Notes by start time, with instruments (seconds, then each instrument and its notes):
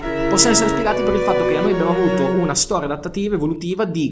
0.00 cello C#3, viola E4, violin A#4 E5
0.85 cello B2, viola F#4, violin B4 D5
1.70 cello F#3, violin A#4 C#5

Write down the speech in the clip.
possono essere spiegati per il fatto che noi abbiamo avuto una storia adattativa, evolutiva di